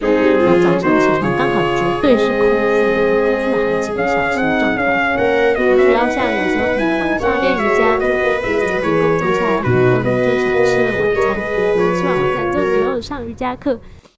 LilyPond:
<<
  \new Staff \with { instrumentName = "trumpet" } { \time 4/4 \tempo 4 = 148 gis'2 c''4 cis''4~ | cis''4 dis''2.~ | dis''4.~ dis''16 f''4 fis''4 f''16~ | f''8. fis''4 dis''8 e''8 fis''4~ fis''16~ |
fis''8. gis''4 fis''4 e''4 dis''16~ | dis''8. e''8 dis''8 cis''2 b'16~ | b'8. dis''2.~ dis''16~ | dis''4 cis''2. | }
  \new Staff \with { instrumentName = "viola" } { \time 4/4 dis'4 f'4 fis'4 gis'4~ | gis'1~ | gis'1~ | gis'8. ais'4 fis'4 b'4~ b'16~ |
b'4.~ b'16 cis''2 b'16~ | b'2~ b'8. ais'4 fis'16~ | fis'8. b'2~ b'8. cis''8 | b'2. ais'4 | }
  \new Staff \with { instrumentName = "horn" } { \time 4/4 c'4. cis'8 dis'4 f'4~ | f'4 c'2.~ | c'4.~ c'16 cis'4 dis'4 cis'16~ | cis'4.~ cis'16 b8 cis'8 dis'8 e'8 fis'16~ |
fis'16 dis'8 e'8 dis'8 cis'4 fis'4~ fis'16~ | fis'8. e'8 fis'8 gis'4 fis'8 e'8 dis'16~ | dis'8. fis'2~ fis'16 gis'8 ais'8 | gis'4. fis'4 f'8 fis'4 | }
  \new Staff \with { instrumentName = "tuba" } { \time 4/4 gis8 g8 f4 dis4 cis4~ | cis4 gis2.~ | gis4.~ gis16 cis'4 c'4 cis'16~ | cis'8. ais4 b4. cis'8 dis'16~ |
dis'16 b8 e'4 ais8 fis8 gis8 ais8 b16~ | b16 ais8 gis8 fis8 e4 fis4 b,16~ | b,8. b4~ b16 ais4 gis8 g8 | gis8 fis8 f4 cis4 fis4 | }
>>